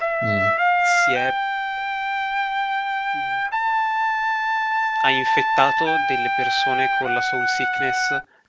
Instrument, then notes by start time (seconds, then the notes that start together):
trumpet
0.00 E5
0.58 F5
1.14 G5
3.51 A5
5.86 G5
7.04 F#5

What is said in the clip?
Mm. Si è ha infettato delle persone con la soul sickness